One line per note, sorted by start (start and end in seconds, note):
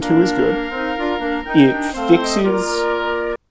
0.00 0.46 A#2
0.00 0.73 D4
0.00 1.93 A#4
0.00 1.45 F5
0.50 0.70 A#3
0.70 0.94 C4
0.70 0.97 D#4
0.97 1.18 D4
0.97 1.18 F4
1.18 1.43 A#3
1.18 1.42 D4
1.45 1.69 D#4
1.45 1.95 D#4
1.45 1.93 G5
1.70 1.92 D4
1.92 2.44 A3
1.92 2.40 C4
1.92 2.41 C5
1.92 2.19 F5
2.21 2.42 D#5
2.41 3.36 A#3
2.41 3.36 F4
2.41 3.36 A#4
2.41 3.36 D5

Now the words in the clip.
two is good. It fixes,